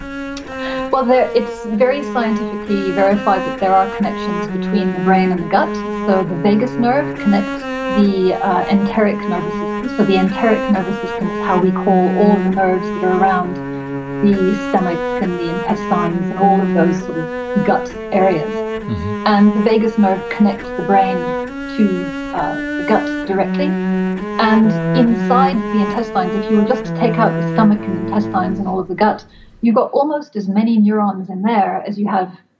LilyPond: \new Staff \with { instrumentName = "cello" } { \time 4/4 \tempo 4 = 67 cis'8 c'8 ais4 gis4 cis'8 c'8 | ais8 gis8 fis4 gis4 cis4 | cis'8 c'8 ais4 gis4 cis'8 c'8 | ais8 gis8 fis4 gis4 cis4 |
cis'8 b8 ais8 gis8 fis4 b4 | a4 gis4 ais4 b4 | cis'4 d'4 fis4 gis8 e8 | fis8 gis8 a4 e4 a,4 | }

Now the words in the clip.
Well, there, it's very scientifically verified that there are connections between the brain and the gut. So the vagus nerve connects the uh, enteric nervous system. So the enteric nervous system is how we call all the nerves that are around the stomach and the intestines and all of those sort of gut areas. Mm-hmm. And the vagus nerve connects the brain to uh, the gut directly. And inside the intestines, if you were just to take out the stomach and intestines and all of the gut, you've got almost as many neurons in there as you have